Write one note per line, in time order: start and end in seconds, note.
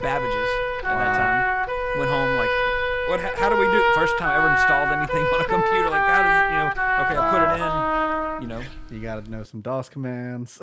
0.00 0.83 B4
0.83 1.67 F#4
1.67 3.36 B4
3.36 4.21 A#4
4.23 5.07 F#4
5.08 5.48 B4
5.48 5.90 A4
5.90 6.75 G4
6.75 7.15 F#4
7.15 7.57 E4
7.59 8.44 D#4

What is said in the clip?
Babbage's at that time. Went home like, "What? How, do we do?" First time I ever installed anything on a computer. Like, how does you know? Okay, I put it in. You know, you got to know some DOS commands.